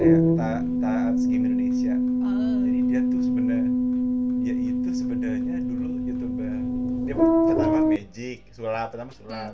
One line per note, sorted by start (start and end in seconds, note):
0.00 0.37 E3
0.37 7.18 B3
7.18 7.57 E4
7.58 7.96 D#4